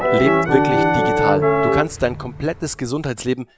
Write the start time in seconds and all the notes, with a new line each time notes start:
0.00 G3 B3 G4 E5
0.22 E3 C#4
0.45 D3 D4 F#4 F#5
0.68 E3 G4
0.95 F#3 A4
1.16 D3
1.39 A3 C#4 E5
1.64 G4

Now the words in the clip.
lebt wirklich digital. Du kannst dein komplettes Gesundheitsleben